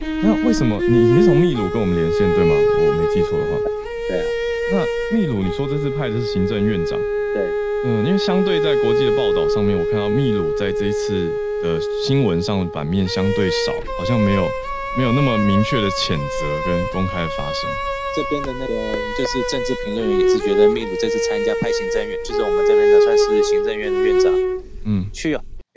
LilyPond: \new Staff \with { instrumentName = "viola" } { \time 4/4 \tempo 4 = 78 dis'4 f'4 gis'2~ | gis'4 ais'2 gis'4~ | gis'1~ | gis'1~ |
gis'4 ais'4 c''4 cis''4~ | cis''4 c''4 cis''2 | b'2 fis'8 gis'8 ais'4~ | ais'4 gis'2 fis'4 | }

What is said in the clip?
那为什么你你是从秘鲁跟我们连线对吗？我没记错的话。对啊。那秘鲁，你说这次派的是行政院长？对。嗯，因为相对在国际的报道上面，我看到秘鲁在这一次的新闻上版面相对少，好像没有没有那么明确的谴责跟公开的发声。这边的那个就是政治评论员也是觉得秘鲁这次参加派行政院，就是我们这边的算是行政院的院长，嗯，去啊。